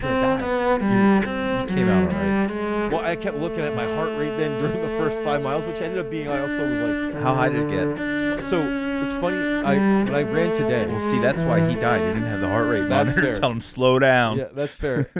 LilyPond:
\new Staff \with { instrumentName = "cello" } { \time 4/4 \tempo 4 = 143 c'4 b4 g4 c'4 | fis4 g4 gis4 a4~ | a1~ | a2. d'4~ |
d'4 d2 d'4 | cis'2 d'4 g4 | a2 gis4 e4 | a4 d'2. | }